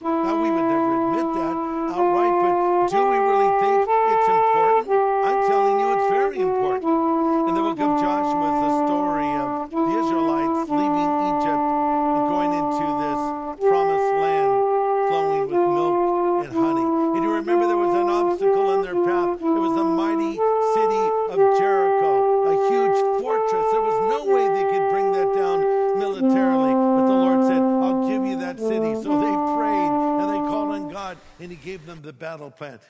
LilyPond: \new Staff \with { instrumentName = "saxophone" } { \time 4/4 \tempo 4 = 62 e'2 f'4 g'4 | a'4 g'4. fis'8 e'4 | d'2 e'4 d'4~ | d'2 g'2 |
f'4 e'4 f'4 g'8 f'8 | e'4 a'4 g'2 | a'4 g'2 c'4~ | c'4. a8 d'2 | }